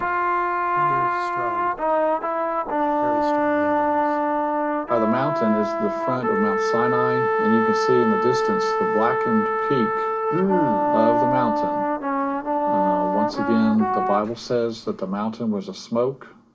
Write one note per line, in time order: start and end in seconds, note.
0.00 1.77 F4
1.78 2.21 D#4
2.21 2.65 E4
2.69 4.87 D4
4.87 6.21 E4
6.22 10.45 A4
10.47 12.00 D4
12.00 12.44 C#4
12.44 13.33 D4
13.33 13.78 C#4
13.79 14.23 F#4